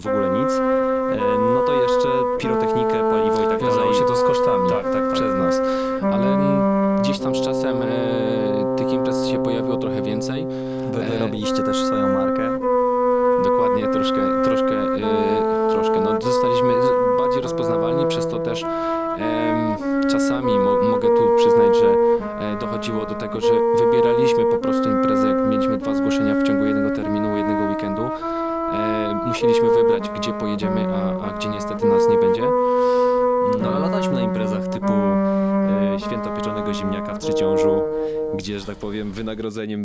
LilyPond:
\new Staff \with { instrumentName = "bassoon" } { \time 4/4 \tempo 4 = 50 c'4 b4 a4 b4 | c'4 g4 c2~ | c4. c'4 b4 c'8~ | c'8 a4 b4 e4 e'8 |
dis'8 cis'8 b8 ais4 gis4 ais8~ | ais8 c'4 cis'4 dis'4 e'8~ | e'8 ais8 gis8 fis8 gis8 ais8 b4 | fis4 g4 gis4 dis4 | }